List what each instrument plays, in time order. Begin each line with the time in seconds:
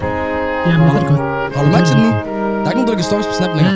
0.00 double bass G#3, horn C4, saxophone D#4, oboe G#4
0.73 double bass C#3, horn C#4, saxophone F4
1.13 saxophone G4, oboe A#4
1.49 double bass G#3, horn D#4, saxophone G#4, oboe C5
2.24 double bass G3, saxophone A#4, oboe A#4
2.98 double bass G#3, saxophone G#4, oboe C5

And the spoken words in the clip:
Jamen, jeg Har ved det godt. Har du mærke til det nu? Der er ikke nogen, der lægger stories på Snap Ja, længere.